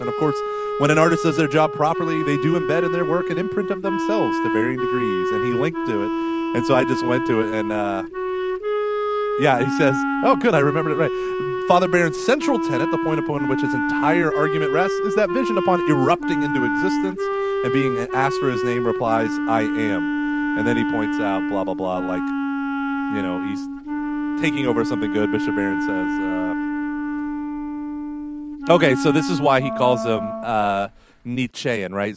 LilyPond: \new Staff \with { instrumentName = "clarinet" } { \time 4/4 \tempo 4 = 63 gis'2 fis'2 | e'4 fis'4 e'2~ | e'8 fis'8 gis'4 cis'4 fis'4~ | fis'4 e'4 d'4 g'4 |
f'4 d'4 g'4 fis'4 | d'2. cis'4~ | cis'4 d'2.~ | d'2 cis'4 a4 | }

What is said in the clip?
And of course, when an artist does their job properly, they do embed in their work an imprint of themselves to varying degrees. And he linked to it. And so I just went to it and, uh, yeah, he says, oh, good, I remembered it right. Father Barron's central tenet, the point upon which his entire argument rests, is that vision upon erupting into existence and being asked for his name replies, I am. And then he points out, blah, blah, blah, like, you know, he's taking over something good. Bishop Barron says, uh, okay, so this is why he calls him uh, Nietzschean, right?